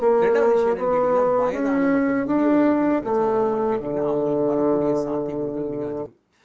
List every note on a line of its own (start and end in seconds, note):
0.00 0.76 A#3
0.77 1.52 B3
1.52 2.26 C#4
2.26 3.02 D4
3.03 3.79 A3
3.79 6.06 D3